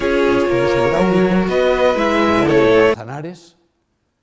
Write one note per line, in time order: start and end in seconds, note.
0.00 0.46 C#4
0.00 0.98 F4
0.00 0.48 G#4
0.00 1.45 C#5
0.46 0.95 A#3
0.46 1.48 A#4
1.00 1.48 F#3
1.00 1.95 F#4
1.48 1.95 B3
1.48 2.45 B4
1.48 1.97 D#5
1.95 2.44 G#3
1.95 2.93 E4
1.95 2.47 E5
2.45 2.94 A3
2.45 2.94 A4
2.45 2.94 C#5